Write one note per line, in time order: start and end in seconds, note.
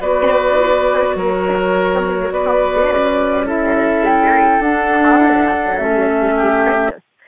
0.00 1.15 B3
0.00 3.46 F#4
0.00 1.15 B4
0.00 1.16 D5
1.15 2.30 F#3
1.15 2.33 A#4
1.15 2.31 C#5
2.30 2.88 B3
2.30 3.46 B4
2.30 3.47 D5
2.89 4.59 C#4
3.46 4.62 E4
3.46 6.34 A4
3.46 4.04 E5
4.04 4.62 G5
4.59 5.75 D4
4.59 5.77 D4
4.59 5.77 F#5
5.77 6.91 A3
5.77 6.91 C#4
5.77 6.91 E5
6.36 6.91 G4